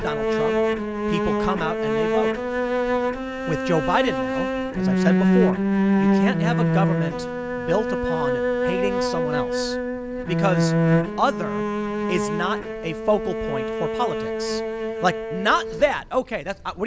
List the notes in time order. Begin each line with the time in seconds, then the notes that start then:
0.00 A3
0.77 G#3
1.60 A3
2.34 B3
3.14 C4
4.75 F#3
5.54 G3
6.31 E3
7.10 B3
10.26 E3
11.04 G#3
12.63 A3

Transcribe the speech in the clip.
Donald Trump, people come out and they vote. With Joe Biden now, as I've said before, you can't have a government built upon hating someone else because other is not a focal point for politics. Like, not that. Okay, that's uh, what